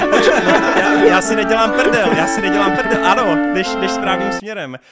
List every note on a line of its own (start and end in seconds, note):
0.00 0.41 D4
0.00 0.39 F#4
0.00 1.41 A4
0.00 0.39 D5
0.40 0.81 C#4
0.40 0.82 E4
0.40 0.80 E5
0.80 1.21 D4
0.80 1.20 D4
0.80 1.20 F#5
1.20 1.61 A3
1.20 1.60 C#4
1.20 1.62 E5
1.41 1.61 G4
1.60 1.98 B3
1.60 2.00 D4
1.60 2.03 F#4
1.60 1.99 D5
1.98 2.39 C#4
1.98 2.40 E4
1.98 3.62 A4
1.98 2.40 G5
2.41 2.81 D4
2.41 2.80 D4
2.41 2.82 F#5
2.80 3.20 A3
2.80 3.18 C#4
2.80 3.22 E5
3.18 3.58 D4
3.18 3.62 D4
3.18 4.40 F5
3.62 4.02 A3
3.62 4.40 C4
3.62 4.02 C5
4.02 4.40 F3
4.02 4.40 A4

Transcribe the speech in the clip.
no, já, já, si nedělám prdel, já si nedělám prdel, ano, jdeš, jdeš správným směrem.